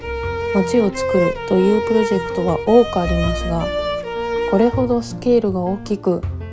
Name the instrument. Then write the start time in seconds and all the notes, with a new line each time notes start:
violin
0.00 A#4
0.93 C5
1.34 A#4
2.67 D#5
3.59 D5
4.03 A#4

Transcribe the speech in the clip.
街を作るというプロジェクトは多くありますがこれほどスケールが大きく